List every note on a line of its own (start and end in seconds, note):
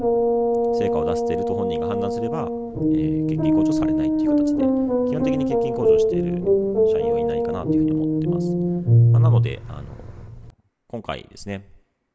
0.00 2.76 A#3
2.76 3.37 D#3
3.38 4.26 D#4
4.26 4.56 D4
4.58 4.87 C4
4.87 5.18 B3
5.20 5.50 C4
5.50 5.81 A#3
5.81 6.10 A3
6.10 6.41 F3
6.44 6.74 G3
6.74 7.00 A3
7.00 7.61 A#3
7.64 8.25 D#3
8.25 8.86 F3
8.86 9.47 A#2